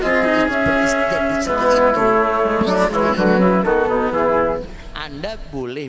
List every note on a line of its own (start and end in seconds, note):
0.00 0.49 C4
0.00 0.24 F4
0.00 1.44 G#4
0.00 0.48 D#5
0.24 0.47 D#4
0.47 1.44 C#4
0.47 1.46 C#4
0.47 1.46 E5
1.44 1.95 G#3
1.44 1.94 B3
1.44 2.64 E4
1.44 1.94 B4
1.94 2.89 A3
1.94 2.43 A3
1.94 2.67 C#5
2.44 2.65 G#3
2.64 2.90 F#3
2.64 2.89 D4
2.64 2.91 D5
2.89 3.15 E3
2.89 3.13 G#3
2.89 3.16 E4
2.89 3.15 C#5
3.16 3.37 D3
3.16 3.65 F#3
3.16 3.40 F#4
3.16 3.63 B4
3.37 3.62 C#3
3.37 3.64 E4
3.63 3.87 D#3
3.63 4.62 B3
3.63 3.88 F#4
3.63 4.11 A4
3.88 4.11 B2
3.88 4.12 D#4
4.11 4.59 E3
4.11 4.61 E4
4.11 4.61 G#4